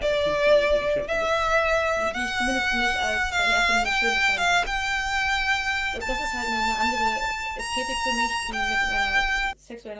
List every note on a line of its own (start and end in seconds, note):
0.01 1.07 D5
1.07 2.13 E5
2.13 3.31 F#5
3.31 3.84 F5
3.84 4.37 G5
4.37 4.64 F5
4.66 5.99 G5
6.00 7.58 A5
7.58 8.51 A#5
8.52 9.53 G5